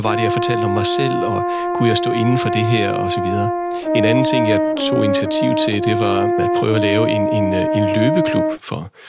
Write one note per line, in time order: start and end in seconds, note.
0.03 3.83 F4
3.83 4.76 D#4
4.76 5.23 C#4
5.23 5.71 D#4
5.71 6.66 F4
6.66 8.57 D#4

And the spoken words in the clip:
var det, jeg fortalte om mig selv, og kunne jeg stå inden for det her, og så videre. En anden ting, jeg tog initiativ til, det var at prøve at lave en, en, øh, en løbeklub for,